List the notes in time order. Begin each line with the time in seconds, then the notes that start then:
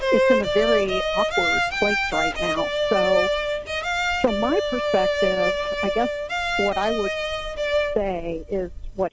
0.00 C5
0.43 D5
0.88 D#5
1.31 F5
1.70 G5
2.11 F5
2.36 D#5
2.56 D5
3.66 D#5
3.83 F5
4.27 D5
6.29 F5
6.71 D#5
7.56 D5